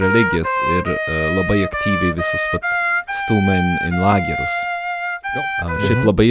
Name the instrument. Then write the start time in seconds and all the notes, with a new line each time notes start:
trumpet
0.00 A#4
0.44 C5
0.85 D#5
1.72 D5
2.17 D#5
2.61 F5
3.07 G5
3.91 F5
5.22 G5
5.67 B4